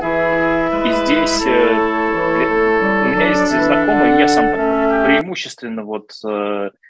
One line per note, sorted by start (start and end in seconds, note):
0.00 0.71 E3
0.00 3.15 E4
0.00 0.70 G#4
0.00 1.41 E5
0.71 1.41 G#3
0.71 1.39 B4
1.39 2.13 A3
1.39 4.88 A4
1.39 3.14 C#5
2.13 2.48 E3
2.48 2.80 A3
2.80 3.14 G3
3.14 3.48 F#3
3.14 4.54 D4
3.14 3.49 D5
3.50 3.87 E3
3.50 3.84 E5
3.85 4.56 D3
3.85 4.55 F#5
4.54 5.21 A3
4.54 5.21 C#4
4.54 5.21 E5
4.89 5.21 G4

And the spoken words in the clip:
И здесь э, для, у меня есть знакомый, я сам такой, преимущественно вот э,